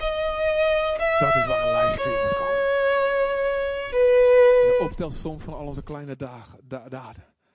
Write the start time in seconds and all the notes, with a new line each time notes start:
0.00 D#5
0.99 E5
1.47 D#5
1.97 C#5
3.92 B4